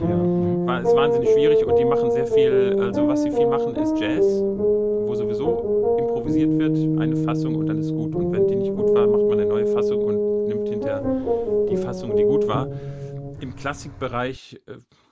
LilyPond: \new Staff \with { instrumentName = "tuba" } { \time 4/4 \tempo 4 = 144 f2 ais4 a4 | ais4. a8 g4 d'4 | ais4 dis'4 g4 gis4~ | gis4 ais8 gis8 ais4 dis4~ |
dis2.~ dis8 f8 | g4 gis2.~ | gis2 cis'8 c'8 ais8 gis8 | fis4 gis4 cis2 | }